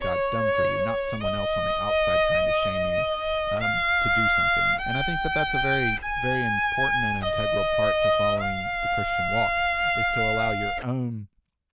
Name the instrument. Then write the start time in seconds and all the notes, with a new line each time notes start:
violin
0.01 C#5
1.20 D#5
3.60 F5
4.78 G5
6.02 G#5
7.22 D#5
8.40 F5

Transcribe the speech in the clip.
God's done for you, not someone else on the outside trying to shame you um, to do something. And I think that that's a very, very important and integral part to following the Christian walk is to allow your own